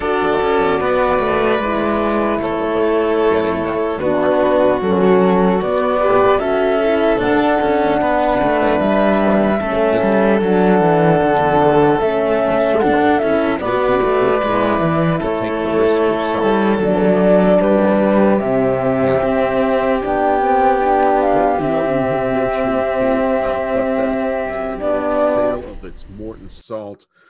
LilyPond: <<
  \new Staff \with { instrumentName = "flute" } { \time 4/4 \tempo 4 = 75 d''2. cis''4~ | cis''4 b'4 a'4 d''4 | e''4 fis''2 e''4~ | e''4 fis''2 e''4 |
fis''8 e''8 d''2 cis''4~ | cis''4 d''4 b'4 e''4~ | e''4 g''4. f''8 e''4~ | e''2. d''4 | }
  \new Staff \with { instrumentName = "violin" } { \time 4/4 a'4 b'2 a'4~ | a'4 fis'2~ fis'8 b'8 | a'2 b'2 | a'1~ |
a'4 b'2 a'4~ | a'2 g'2~ | g'1~ | g'1 | }
  \new Staff \with { instrumentName = "horn" } { \time 4/4 fis'2 e'2~ | e'4 d'4 cis'4 b8 g'8 | fis'8 e'8 d'2. | cis'4 d'2 cis'4 |
d'8 e'8 fis'4 e'2~ | e'4 d'2 c'4~ | c'4 d'8 c'8 d'4 c'4~ | c'2. d'4 | }
  \new Staff \with { instrumentName = "cello" } { \time 4/4 d'8 cis'8 b8 a8 gis4 a4~ | a4 b4 fis4 b4 | cis'4 d'8 cis'8 b8 a8 g4 | a8 g8 fis8 e8 d4 a4 |
d'8 cis'8 b8 a8 gis8 e8 a4~ | a8 g8 fis4 g4 c4 | c'4 b2 c'4~ | c'2. b4 | }
>>